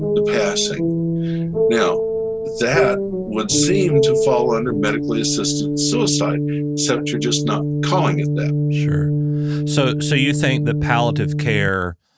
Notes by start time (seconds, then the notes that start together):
0.00 G#3
0.76 E3
1.53 A3
2.73 G3
3.10 F#3
3.51 D3
3.89 A3
4.68 D3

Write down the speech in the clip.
the passing. Now that would seem to fall under medically assisted suicide, except you're just not calling it that. Sure. So, so you think that palliative care